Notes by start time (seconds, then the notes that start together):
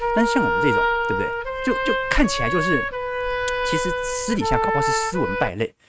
0.00 A#4
1.45 C5
2.22 C#5
2.92 B4
4.40 A4
5.13 B4